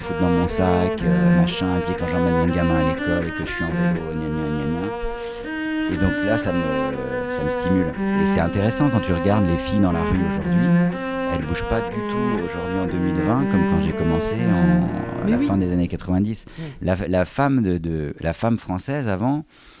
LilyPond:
\new Staff \with { instrumentName = "cello" } { \time 4/4 \tempo 4 = 121 ais4 a4 f4 ais4 | b4 c'4 d'8 dis'8 f'8 f8 | ais2. dis'4 | d'4 c'4 b2 |
g4 c'2. | gis8 g8 f4 c'4 ais4 | gis4 ais4 dis4 g4 | a4 f4 ais,2 | }